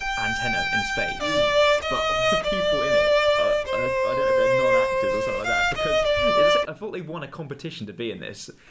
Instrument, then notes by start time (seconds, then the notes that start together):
violin
0.00 G5
1.20 D5
1.82 D#5
2.43 D5
3.66 C5
5.43 F5
5.75 D#5
6.04 D5